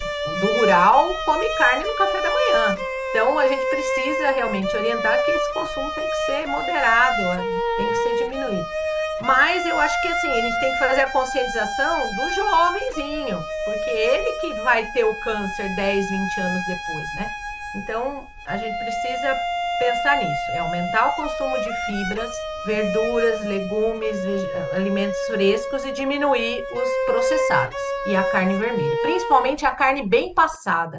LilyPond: \new Staff \with { instrumentName = "violin" } { \time 4/4 \tempo 4 = 65 d''4 dis''4 d''4 c''4~ | c''4 d''4 dis''4 f''4 | ais'4 dis''4 f''2 | g''2 dis''2 |
gis''1 | f''2. dis''8 f''16 fis''16 | dis''2 cis''2~ | cis''4 c''4 cis''4 ais'4 | }